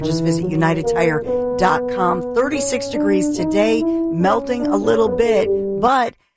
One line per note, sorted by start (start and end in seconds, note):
0.00 0.41 E3
0.41 0.83 F#3
0.83 1.25 A#3
1.25 2.51 B3
2.53 2.93 C#4
2.93 3.35 D4
3.38 3.79 D#4
3.79 4.20 E4
4.20 4.59 C#4
4.59 4.80 D4
4.83 5.04 C#4
5.05 5.24 B3
5.24 5.44 A3
5.44 5.86 G3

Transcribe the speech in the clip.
Just visit unitedtire.com. 36 degrees today, melting a little bit, but